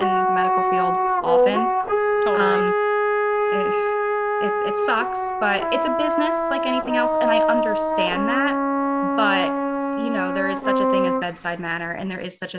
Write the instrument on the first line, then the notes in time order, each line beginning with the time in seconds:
trombone
0.00 F#4
1.23 B3
1.53 F#4
1.88 G#4
4.99 F#4
5.60 E4
6.86 D#4
8.13 C#4
10.62 C4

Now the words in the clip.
in the medical field often. Totally. Um it, it, it sucks but it's a business like anything else and i understand that but you know there is such a thing as bedside manner and there is such a